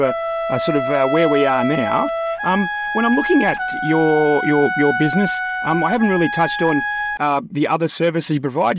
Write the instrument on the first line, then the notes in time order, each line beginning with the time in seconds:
clarinet
0.00 E5
2.37 G#5
3.57 F#5
5.98 G#5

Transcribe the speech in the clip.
a, a sort of uh, where we are now. Um, when I'm looking at your your your business, um, I haven't really touched on uh, the other services you provide.